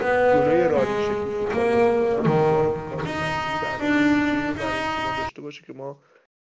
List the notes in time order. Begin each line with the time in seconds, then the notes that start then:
0.00 B3
0.76 G#3
1.52 A#3
2.25 D#3
3.05 D#4
3.79 D4
4.56 D#4